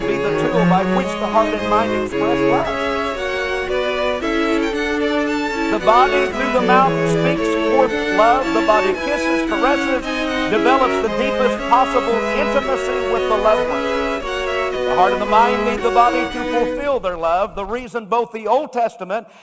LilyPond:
<<
  \new Staff \with { instrumentName = "violin" } { \time 4/4 \tempo 4 = 114 cis''2 dis''2 | cis''4 e''4 fis''4 d''4 | e''8. g''16 fis''8 d''8 a''4 fis''4 | e''8 d''8 cis''8 d''8 cis''4 fis''4 |
a''4 gis''4 fis''4 gis''8 fis''8 | e''4 dis''4 e''2~ | e''4 dis''4 e''4 fis''8 e''8 | dis''4 e''4 fis''2 | }
  \new Staff \with { instrumentName = "violin" } { \time 4/4 gis'4 cis''2 c''4 | gis'4 cis''2 b'4 | a'2. d''8 cis''8 | b'8 a'8 gis'4 a'2 |
cis''4 b'4 cis''4 dis''4 | gis'8 ais'8 c''4 cis''4 b'4 | cis''4. b'4. cis''4 | b'2 cis''4 b'4 | }
  \new Staff \with { instrumentName = "viola" } { \time 4/4 f'8 fis'8 gis'4. dis'8 gis'8 fis'8 | e'4 gis'4 fis'2 | e'4 d'4. e'8 fis'4 | b4 e'2 d'4 |
e'8 fis'8 e'2 dis'4 | e'8 fis'8 gis'2. | fis'4. gis'16 a'16 gis'4 fis'4~ | fis'4 gis'4 fis'8 e'8 dis'4 | }
  \new Staff \with { instrumentName = "cello" } { \time 4/4 cis8 dis8 f8 fis8 gis4 gis,4 | cis4 cis'4 ais4 b4 | cis'4 d'4. cis'8 b8 a8 | gis8 fis8 e4 a4 d'4 |
cis'8 d'16 dis'16 e'4 cis'4 c'4 | cis'4 gis4 cis'4 gis4 | ais4 b4 cis'4 ais4 | b4 gis4 ais4 b4 | }
>>